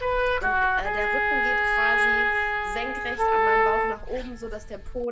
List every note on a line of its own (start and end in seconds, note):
0.00 0.40 B4
0.41 0.81 F#4
0.83 3.17 G#4
3.17 3.97 A4